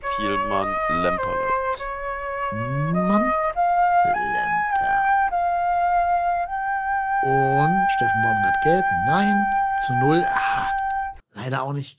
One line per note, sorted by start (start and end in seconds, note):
0.02 0.60 C#5
0.60 1.17 D#5
1.17 1.76 C5
1.78 2.93 C#5
2.93 3.52 D#5
3.55 4.13 F5
4.13 4.71 G#5
4.71 5.30 G5
5.30 6.45 F5
6.45 11.16 G5